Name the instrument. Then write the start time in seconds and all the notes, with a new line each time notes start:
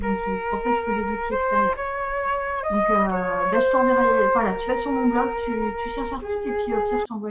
flute
0.02 A#4
1.30 C5
1.76 C#5
2.63 D#5
3.11 C#5
3.53 C5
4.39 A#4
6.21 G#4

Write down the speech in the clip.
Donc c'est pour ça qu'il faut des outils extérieurs. Donc, euh, bah, je t'enverrai les. Voilà, tu vas sur mon blog, tu, cherches article et puis au pire, je t'envoie